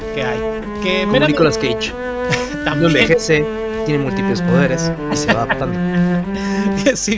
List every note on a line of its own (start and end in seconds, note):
0.00 0.62 A3
0.64 1.24 G#3
1.24 1.86 A3
1.89 2.48 B3
2.48 3.10 D4
3.12 4.06 A3
4.06 4.36 G3
4.36 4.67 F3
4.68 4.97 E3
4.97 5.28 D3
5.32 5.63 C3
5.63 6.23 F3
6.23 6.86 G3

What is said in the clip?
que hay. Que Como Nicolas Cage. también. No envejece, tiene múltiples poderes y se va adaptando. si